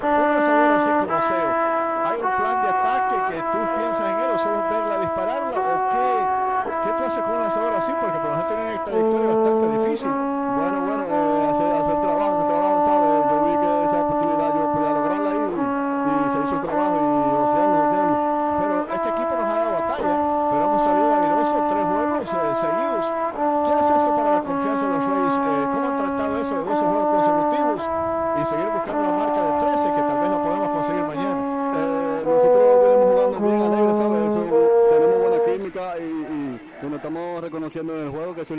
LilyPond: \new Staff \with { instrumentName = "trombone" } { \time 4/4 \tempo 4 = 54 d'4 e'4 fis'4 e'4~ | e'4 fis'4 e'2 | a4 cis'4 d'2~ | d'2 cis'4 d'4~ |
d'4 e'4 d'2 | e'4 d'4 cis'2 | d'4 e'4 d'2 | cis'4 b4 gis4 ais4 | }